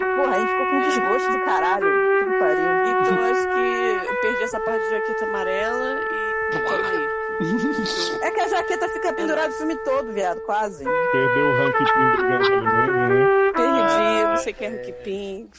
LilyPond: \new Staff \with { instrumentName = "trumpet" } { \time 4/4 \tempo 4 = 133 fis'1 | g'4 fis'2.~ | fis'4 b'4 a'2~ | a'1~ |
a'1~ | a'1 | b'2 a'4 fis'8 g'8 | a'8 fis'8 g'4 e'2 | }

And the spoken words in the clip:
Porra, a gente ficou com um É. desgosto do caralho. Puta que pariu. Então acho que eu perdi essa parte de jaqueta amarela e. Toma aí. É que a jaqueta fica pendurada o filme todo, viado, quase. Perdeu o Hank Pym brigando com ele mesmo, né? Perdi, não sei quem é Hank Pym.